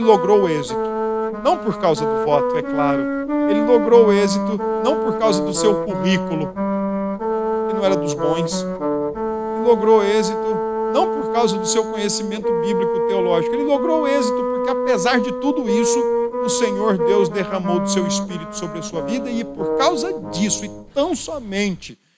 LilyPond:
\new Staff \with { instrumentName = "bassoon" } { \time 4/4 \tempo 4 = 92 b4 a4 gis4 a8 b8 | cis'4 d'4 g4 a4 | d8 e8 fis4 g4 a4 | d8 e8 fis8 d8 a2~ |
a2. ais4~ | ais4 b2. | ais4 b4 ais8 gis8 g4 | gis4 cis4 dis4 gis,4 | }